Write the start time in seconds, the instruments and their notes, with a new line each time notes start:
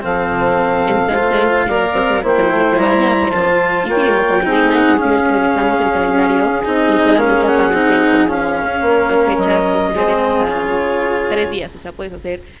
0.00 bassoon F3, cello C4, saxophone A4, clarinet F5
1.11 bassoon A3, cello F4, saxophone C5
1.67 bassoon A#3, cello A#4, saxophone D5
1.92 bassoon C4
2.22 bassoon A#3, cello E4, saxophone C5, clarinet G5
2.50 bassoon A3
2.77 bassoon G3, clarinet A#5
3.30 bassoon F3, cello F4, clarinet A5
3.87 bassoon A#3, saxophone C#5, clarinet G5
4.42 bassoon C4, cello D#4, saxophone G#4
4.72 clarinet F#5
4.97 cello C#4, bassoon C#4, clarinet F5
5.55 bassoon C#3
6.07 bassoon C#4
6.64 bassoon C4, cello D#4, clarinet D#5
7.16 bassoon A#3, cello C#4, clarinet F5
7.46 clarinet F#5
7.72 bassoon C4, cello D#4
8.28 cello C#4, bassoon C#4, clarinet F5
8.81 bassoon A#3, saxophone A#4
9.37 bassoon F#3, clarinet D#5
9.92 bassoon G#3, cello C4, saxophone G#4
10.46 bassoon C#3, cello F4, clarinet C#5